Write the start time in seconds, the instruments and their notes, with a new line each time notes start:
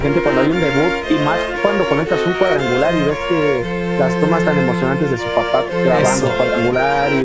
0.00 cello A#3 C#4, violin F4 A#4
0.24 cello C4 D#4
0.50 cello C#4 F4, violin A#4 F5
1.02 cello A3, violin C5 D#5
1.54 cello A#3, violin A#4 C#5
1.80 cello C#4
2.04 cello C4 F#4, violin A4 D#5
2.31 cello A#3, violin A#4
2.58 cello A3 F4, violin C5 F5
2.84 cello F3, violin D#5
3.09 cello A#3, violin A#4 C#5
3.62 cello F3, violin A4 C5
5.15 cello A#3, violin A#4 D5
5.68 cello F3, violin A4 C5
5.94 cello G3, violin A#4
6.19 cello A3, violin C5 F5
6.70 cello A#3, violin A#4 G5
6.98 cello C4 E4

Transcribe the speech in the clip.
gente cuando hay un debut y más cuando conectas un cuadrangular y ves que las tomas tan emocionantes de su papá grabando cuadrangular y